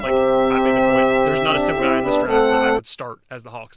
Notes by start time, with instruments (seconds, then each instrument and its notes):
0.00 bassoon C3, horn C4, saxophone G4, violin E5
1.48 horn D4
1.75 bassoon C4, horn E4
2.02 bassoon B3, horn D4
2.26 bassoon A3, horn C4, saxophone A4, violin F#5